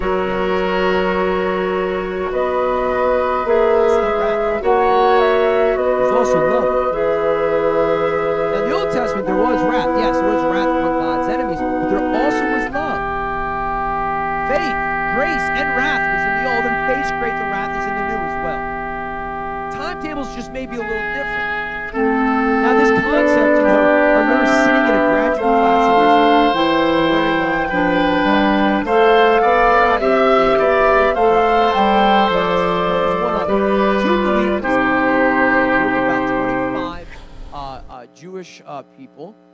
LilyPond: <<
  \new Staff \with { instrumentName = "flute" } { \time 4/4 \tempo 4 = 52 cis''2 dis''4 e''4 | fis''8 e''8 dis''4 e''2 | fis''2. e''4~ | e''1~ |
e''1 | d''4 e''4 f''4 g''4~ | g''4 f''4 e''4 f''8 g''8 | d''2 c''2 | }
  \new Staff \with { instrumentName = "oboe" } { \time 4/4 ais'2 b'2 | cis''4 b'2.~ | b'2~ b'8 a'8 g'4~ | g'1~ |
g'2 gis'4 a'4~ | a'8 g'4. c''2 | b'4 c''8 d''8 e''8 d''8 c''4~ | c''4 b'4 g'2 | }
  \new Staff \with { instrumentName = "clarinet" } { \time 4/4 fis'2. gis'4 | fis'2 gis'2 | dis'8 e'4. dis'4 b4~ | b1~ |
b2. c'4 | d'2 c'8 d'8 e'4 | d'4 a'4 g'4 a'4~ | a'4 g'8 f'8 dis'2 | }
  \new Staff \with { instrumentName = "bassoon" } { \time 4/4 fis2 b4 ais8 gis8 | ais4 b4 e2 | b2 b,4 e4~ | e1~ |
e2. a4 | b4 c'8 b8 a4 e4 | f8 g8 a8 b8 c'8 b8 a8 g8 | f4 g4 c2 | }
>>